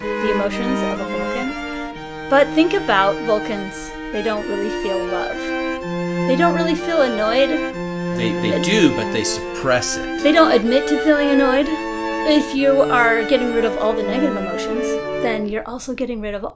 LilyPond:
<<
  \new Staff \with { instrumentName = "violin" } { \time 4/4 \tempo 4 = 124 b'4 dis''4 f''2 | g''1~ | g''8 gis''8 ais''4. g''4. | a''2 g''2 |
a''1 | g''2 fis''4 gis''4 | a''2 fis''2~ | fis''4 e''4. d''4. | }
  \new Staff \with { instrumentName = "violin" } { \time 4/4 gis'4 ais'4 c''4 ais'4~ | ais'1~ | ais'2 d''4 c''4~ | c''2 d''4 c''4~ |
c''1~ | c''4 cis''4 a'4 b'4 | cis''2 a'2 | b'2 a'2 | }
  \new Staff \with { instrumentName = "viola" } { \time 4/4 dis'2. d'4 | dis'1~ | dis'4 f'2 e'4 | f'2. e'4 |
f'1~ | f'8 e'4. d'2 | e'2 d'2~ | d'2 cis'4 fis'4 | }
  \new Staff \with { instrumentName = "cello" } { \time 4/4 gis4 g4 gis4 ais4 | dis1 | dis'4 d'4 ais4 c'4 | f2 ais4 c'4 |
f2~ f8 g8 a8 ais8 | c'4 a4 d'4 b4 | a2 d4 d'8 cis'8 | b8 a8 g4 a4 d4 | }
>>